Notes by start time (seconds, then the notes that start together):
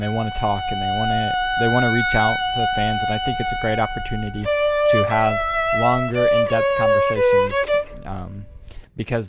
0.00 F#5
4.44 D5
5.10 E5
6.14 D5
6.48 C#5
7.15 B4
7.49 C#5
7.66 D5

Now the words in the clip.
they want to talk and they want to they want to reach out to the fans and I think it's a great opportunity to have longer in-depth conversations um, because